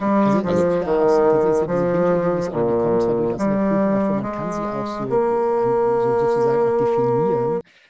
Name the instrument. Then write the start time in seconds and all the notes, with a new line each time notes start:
bassoon
0.00 G3
0.43 F3
0.85 D#3
1.66 F3
2.51 A#2
3.38 G3
4.21 G#3
5.09 A#3